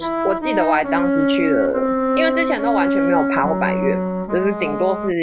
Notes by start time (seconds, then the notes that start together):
0.00 E4
0.41 D#4
0.83 C#4
1.73 C4
2.56 C#4
3.42 F#3
4.27 G#3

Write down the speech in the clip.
我记得我还当时去了，因为之前都完全没有爬过百越嘛，就是顶多是